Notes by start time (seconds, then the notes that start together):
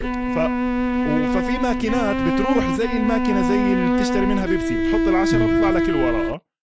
0.02 B3
1.86 C4
2.80 B3
4.45 E4